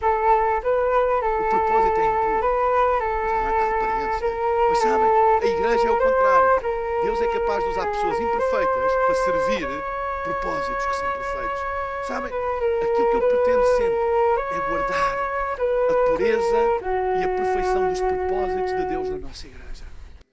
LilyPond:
\new Staff \with { instrumentName = "flute" } { \time 4/4 \tempo 4 = 100 a'4 b'4 a'2 | b'4 a'2 ais'4 | a'4 ais'4 c''4 ais'4~ | ais'4 gis'8 ais'8 c''2 |
cis''1~ | cis''8 b'8 ais'4 b'4 ais'4 | cis''2 b'4 ais'4 | fis'1 | }